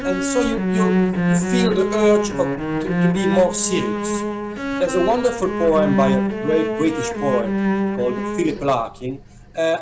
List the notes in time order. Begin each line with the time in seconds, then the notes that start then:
0.00 C#4
0.56 F#3
1.16 F3
1.41 F#3
1.74 G#3
2.31 C#3
2.58 D#3
2.88 F3
3.15 G3
3.43 G#3
4.56 C#4
4.85 C4
5.14 A#3
5.43 G#3
5.73 G3
6.30 A3
6.86 A#3
7.15 G#3
7.43 G3
7.98 G#3